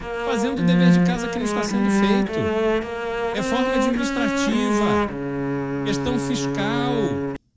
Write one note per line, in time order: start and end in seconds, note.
0.00 0.57 A#3
0.57 1.14 F3
1.14 1.40 A#3
1.40 1.69 G#3
1.70 2.26 G3
2.27 2.82 A3
2.82 3.36 A#3
3.36 3.93 C4
3.96 4.52 C#4
4.52 5.08 G#3
5.09 7.35 C#3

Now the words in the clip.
Fazendo o dever de casa que não está sendo feito. Reforma administrativa, questão fiscal,